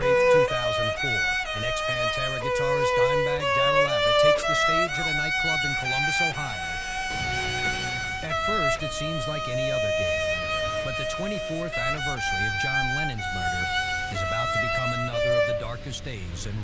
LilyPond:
\new Staff \with { instrumentName = "violin" } { \time 4/4 \tempo 4 = 123 b'4 dis''4 fis''4 dis''4~ | dis''4 b'2 cis''4 | d''4 e''4 fis''2 | g''4 fis''2.~ |
fis''4 e''4 dis''2~ | dis''1 | e''8 fis''8 g''2 fis''4~ | fis''4 e''2 d''4 | }